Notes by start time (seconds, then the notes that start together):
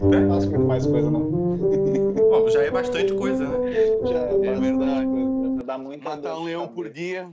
0.00 G2
0.54 C3
0.81 D3
1.06 D#3
1.31 F3
1.61 G3
2.15 A3
2.71 B3
2.97 G3
3.21 C4
3.48 B3
3.73 A3
4.02 B3
4.29 G3
4.56 C4